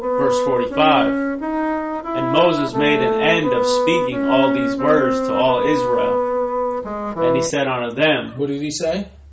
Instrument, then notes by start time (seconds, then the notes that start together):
bassoon
0.00 B3
0.69 C#4
1.40 D#4
2.03 E4
2.72 A3
3.42 B3
4.10 C#4
4.77 C4
5.46 B3
6.84 G#3
7.14 E3